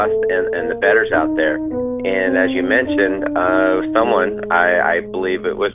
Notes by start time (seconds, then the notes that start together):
0.00 A3
0.57 A#3
0.81 A3
1.13 D#4
1.70 B3
2.24 C4
2.85 D4
3.44 D#4
4.00 G#3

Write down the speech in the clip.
us and, and the bettors out there. And as you mentioned, uh, someone, I, I believe it was